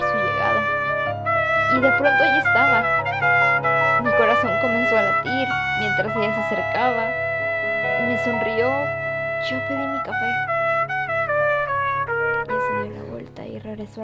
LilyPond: \new Staff \with { instrumentName = "trumpet" } { \time 4/4 \tempo 4 = 149 d''2. e''4~ | e''8 f''8 g''4 f''4 e''8 f''16 g''16 | f''4 e''4 d''4 e''4~ | e''4 fis''2 e''4~ |
e''1~ | e''1~ | e''4 fis''4 e''4 fis''8 e''8 | d''4 cis''4 ais'4 b'4 | }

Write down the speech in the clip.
su llegada. Y de pronto allí estaba. Mi corazón comenzó a latir mientras ella se acercaba. Me sonrió. Yo pedí mi café. Ella se dio la vuelta y regresó